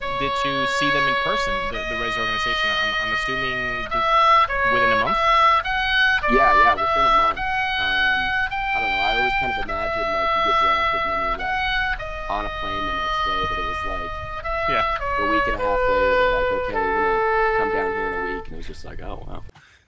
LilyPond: \new Staff \with { instrumentName = "oboe" } { \time 4/4 \tempo 4 = 104 cis''2. dis''4~ | dis''2~ dis''8. e''4 cis''16~ | cis''8. e''4 fis''4 d''4 e''16~ | e''8. fis''2 g''4~ g''16~ |
g''8. e''2. fis''16~ | fis''8. dis''2.~ dis''16~ | dis''4 e''4 cis''4 b'4~ | b'4 a'2. | }